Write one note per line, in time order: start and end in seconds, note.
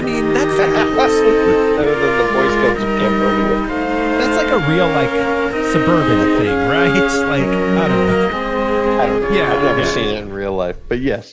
0.00 0.90 D#3
0.00 1.85 D#4
0.00 0.92 G4
0.00 1.85 D#5
0.90 1.83 C4
0.90 1.80 A4
1.80 2.28 A#3
1.80 2.74 F4
1.80 3.64 A#4
1.80 2.75 D5
2.28 2.74 G#3
2.74 3.69 G3
2.74 4.59 D#4
2.74 3.67 D#5
3.67 4.59 A3
3.67 4.59 C5
3.67 5.52 F5
4.59 5.51 A#3
4.59 5.52 C#4
4.59 5.97 A#4
5.51 6.43 C4
5.51 6.44 D#4
5.51 6.44 D#5
6.01 7.38 G#4
6.45 7.37 C#4
6.45 7.85 C#4
6.45 7.37 F5
7.37 8.28 F#3
7.37 8.30 A#4
7.37 9.21 D#5
7.87 8.07 C4
8.07 8.30 A#3
8.28 9.20 G#3
8.28 9.21 C4
8.28 10.15 G#4
9.21 10.13 C#3
9.21 10.14 F4
9.21 10.13 C#5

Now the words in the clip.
mean, that's like Better than the Boy Scouts of Cambodia. that's like a real like suburban thing, right? Like, I don't know. I don't know. Yeah, I've never yeah. seen it in real life, but yes,